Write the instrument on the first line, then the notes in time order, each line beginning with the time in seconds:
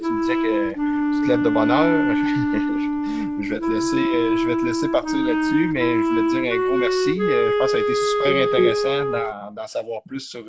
clarinet
0.00 E4
0.74 D4
3.58 E4
5.01 D#4
5.77 E4
6.46 F#4
7.16 G#4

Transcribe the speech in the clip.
Tu me disais que tu te lèves de bonne heure. je, vais te laisser, euh, je vais te laisser partir là-dessus, mais je voulais te dire un gros merci. Je pense que ça a été super intéressant d'en savoir plus sur,